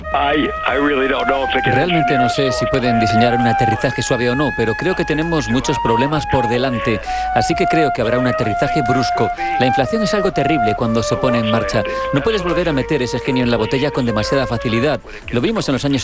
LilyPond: \new Staff \with { instrumentName = "flute" } { \time 4/4 \tempo 4 = 128 dis''2~ dis''8 f''8 g''4 | f''4 dis''4 f''4 g''4 | gis''1 | ais''4 gis''4 cis''4 fis''4 |
f''4 dis''4 f''2 | g''4 dis''4 f''4 d''4~ | d''4 c''4 cis''8 c''8 ais'4~ | ais'2 c''4 cis''4 | }